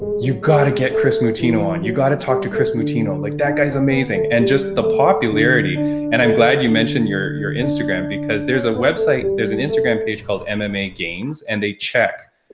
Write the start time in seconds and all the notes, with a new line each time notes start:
0.00 G#3
0.20 F#3
0.42 G#3
0.90 A3
1.39 E3
1.81 F#3
2.27 G3
2.53 A3
2.74 D3
3.44 D4
3.70 C#4
3.89 B3
4.12 A3
4.38 G3
4.80 A3
5.31 D3
5.75 D4
6.22 A3
6.67 D3
7.60 D4
8.50 C#4
8.75 B3
8.95 A3
9.21 G3
9.68 A3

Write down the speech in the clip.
"You got to get Chris Moutinho on. You got to talk to Chris Moutinho. Like that guy's amazing." And just the mm-hmm. popularity. And I'm glad you mentioned your your Instagram because there's a website, there's an Instagram page called MMA Gains, and they check